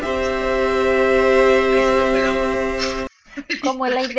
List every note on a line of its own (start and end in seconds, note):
0.00 3.07 C4
0.00 3.06 G4
0.00 3.07 C5
0.00 3.07 E5